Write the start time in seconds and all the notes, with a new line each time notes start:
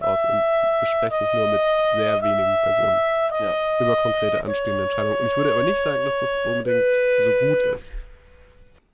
0.00 E5
1.09 D#5
2.20 E5
3.30 D#5
4.46 C#5
6.65 B4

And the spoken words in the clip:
aus und bespreche mich nur mit sehr wenigen Personen Ja. über konkrete anstehende Entscheidungen. Und ich würde aber nicht sagen, dass das unbedingt so gut ist.